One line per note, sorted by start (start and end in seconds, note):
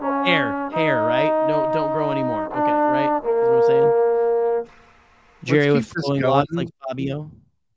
0.00 0.71 C#4
0.71 2.50 D#4
2.54 3.23 D4
3.23 4.66 A#3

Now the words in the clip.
hair. Hair, right? No, don't grow anymore. Okay, right? Is what I'm saying. Gerry with flowing locks like Fabio.